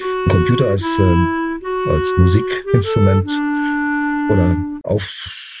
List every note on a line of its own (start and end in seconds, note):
0.00 0.78 F#4
0.79 1.60 E4
1.60 2.61 F#4
2.63 2.83 G4
2.83 3.23 A4
3.23 4.81 D4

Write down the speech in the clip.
Computer als, ähm, als Musikinstrument oder auf